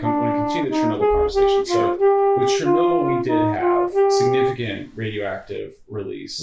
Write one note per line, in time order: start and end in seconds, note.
0.00 0.65 D4
0.67 0.97 D#4
0.97 1.30 G#4
1.31 1.63 G4
1.65 1.96 F4
1.96 2.60 G4
2.60 3.25 F4
3.25 3.57 D#4
3.58 3.90 F4
3.91 4.56 G4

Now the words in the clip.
Come, I want to continue the Chernobyl conversation. So with Chernobyl, we did have significant radioactive release.